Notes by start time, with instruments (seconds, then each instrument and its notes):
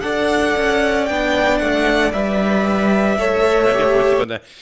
0.00 cello D4, viola A4, violin D5 F#5
0.57 cello C#4
1.05 cello B3, viola D4, violin G5
1.58 cello A3, violin F#5
2.12 cello G3, viola B4, violin E5
3.18 cello A3, viola A4, violin C#5
3.72 viola G4